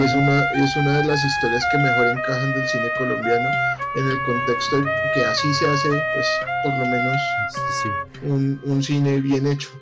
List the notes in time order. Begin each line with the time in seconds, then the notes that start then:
0.00 F5
0.53 G5
1.08 G#5
1.61 F5
2.15 D#5
3.22 F5
3.78 C#5
4.84 D#5
5.37 C#5
5.91 D#5
6.46 F5
7.53 C#5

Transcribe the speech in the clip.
y es una, es una de las historias que mejor encajan del cine colombiano en el contexto de que así se hace, pues por lo menos Sí. un, un cine bien hecho.